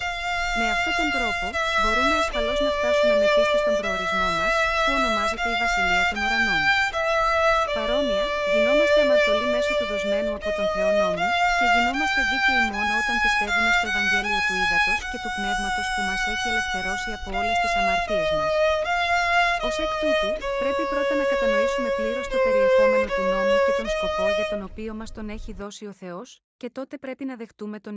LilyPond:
\new Staff \with { instrumentName = "violin" } { \time 4/4 \tempo 4 = 78 f''2 e''4 d''4~ | d''4 e''2 f''4 | g''4 e''4 d''2~ | d''4. dis''4 f''4 g''8~ |
g''8 gis''4 f''8 fis''8 gis''4 fis''8~ | fis''2~ fis''8 f''4 dis''8~ | dis''8 f''4 dis''4 cis''4.~ | cis''4 c''4 cis''4 dis''4 | }